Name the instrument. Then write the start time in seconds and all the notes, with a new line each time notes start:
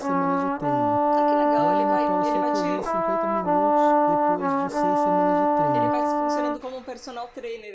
trombone
0.00 C#4
0.61 D4
2.85 E4
3.44 D4
4.39 C#4
4.70 D4